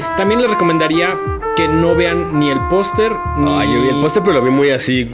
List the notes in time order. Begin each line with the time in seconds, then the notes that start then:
0.00 E4
0.45 F4
0.93 G4
1.41 A4
1.85 A#4
2.08 G4
2.33 F4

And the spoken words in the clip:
También les recomendaría que no vean ni el póster ni. Ah, yo vi el póster, pero lo vi muy así.